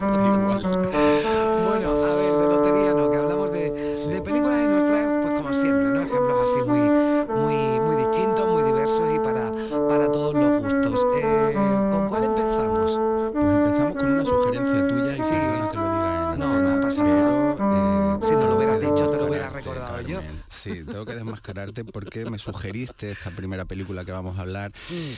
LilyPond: \new Staff \with { instrumentName = "bassoon" } { \time 4/4 \tempo 4 = 99 g4 fis8 d8 a4 d4~ | d2. d'4~ | d'4 cis'4 b4 d'4 | a1 |
d4 d'8 cis'8 b8 a8 g4 | a2 d'4 cis'8 b8 | cis'4 dis'4 e'4 cis'4 | d'4 g4 a4 d4 | }